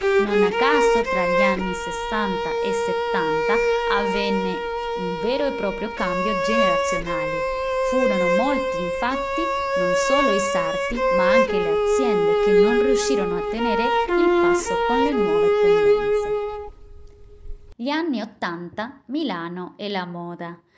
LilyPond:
\new Staff \with { instrumentName = "violin" } { \time 4/4 \tempo 4 = 115 g'8 gis'8 ais'4 c''4 ais'4~ | ais'1~ | ais'2.~ ais'8 cis''8~ | cis''4. c''2~ c''8~ |
c''4. cis''2~ cis''8~ | cis''4 c''4 gis'2~ | gis'2 ais'4 f'4 | ais'4 gis'2. | }